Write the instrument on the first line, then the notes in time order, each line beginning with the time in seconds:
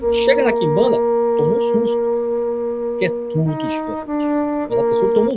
bassoon
0.00 A#3
3.44 D#4
4.06 D4
4.69 A#3